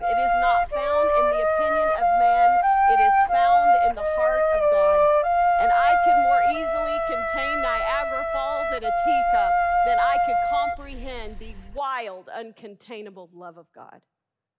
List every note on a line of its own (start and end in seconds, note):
0.00 0.65 F5
0.71 1.32 D5
1.32 1.97 D#5
1.98 2.62 F5
2.62 3.27 G5
3.28 3.93 F5
3.96 4.60 D#5
4.60 5.23 D5
5.23 6.52 F5
6.52 8.80 E5
8.82 10.78 F5